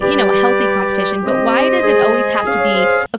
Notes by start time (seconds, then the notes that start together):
0.00 G3 G4 B4 D5
1.22 C4 C5 D#5
1.82 G#3 G#4
2.45 C#4 C#5 F5
2.73 C5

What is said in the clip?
you know a healthy competition, but why does it always have to be a